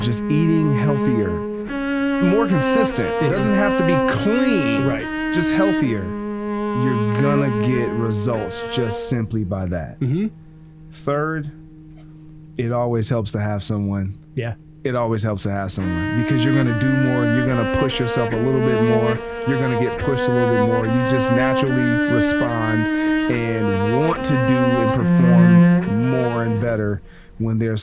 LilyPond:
\new Staff \with { instrumentName = "cello" } { \time 4/4 \tempo 4 = 72 gis2 cis'4 c'8 ais8 | c'4 cis'4 dis'4 gis4~ | gis2 ais4 dis4~ | dis1~ |
dis2. dis'4 | d'4 c'8 ais8 a4 ais4 | b4 c'4 d'4 dis'4 | ais4 c'4 f4 ais4 | }